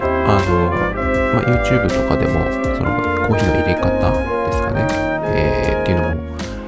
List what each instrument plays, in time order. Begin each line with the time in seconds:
0.00 tuba C4, trombone E4, horn G4, trumpet C5
0.45 tuba F3, trombone F4, horn A4
0.70 horn B4, trumpet D5
0.91 tuba C4, trombone G4, horn C5, trumpet E5
1.41 tuba B3, horn D5, trumpet F5
1.88 tuba C4, horn C5, trumpet E5
2.83 tuba D4, trombone F4, horn A#4, trumpet F5
3.29 trombone D#4, tuba D#4, trumpet G5
3.77 tuba C4, horn C5, trumpet G#5
4.24 tuba A#3, trombone F4, horn C#5
4.72 tuba D#3, trombone D#4, trumpet G5
5.20 tuba G#3, horn C5, trumpet G#5